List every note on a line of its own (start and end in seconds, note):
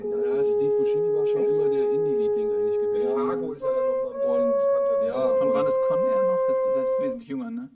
0.00 3.60 G#4
3.60 4.11 C5
4.11 5.12 C#5
5.12 7.19 C5